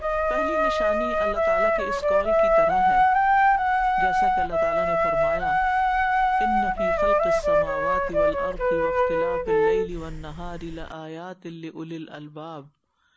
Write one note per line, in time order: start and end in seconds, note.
0.00 1.35 D#5
1.35 1.78 E5
1.78 2.00 C#5
2.01 2.24 D5
2.24 2.69 E5
2.69 3.14 F#5
3.14 3.57 G5
3.57 4.47 F#5
4.51 5.39 E5
5.39 6.74 F#5
6.76 6.97 E5
6.97 7.19 D5
7.19 7.41 E5
7.42 7.65 D5
7.65 8.10 C#5
8.13 8.32 D5
8.32 8.54 C#5
8.58 9.45 B4
9.45 9.90 A4